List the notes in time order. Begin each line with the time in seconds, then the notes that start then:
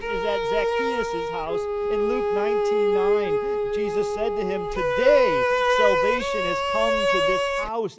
0.00 A#4
1.46 G#4
4.75 B4
6.19 C#5